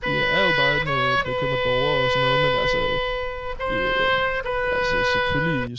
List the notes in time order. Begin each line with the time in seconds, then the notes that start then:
0.02 B4
0.85 C#5
1.24 B4
3.59 C5
4.44 B4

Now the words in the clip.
jeg er jo bare en øh, bekymret borger og sådan noget, men altså, ja, altså, selvfølgelig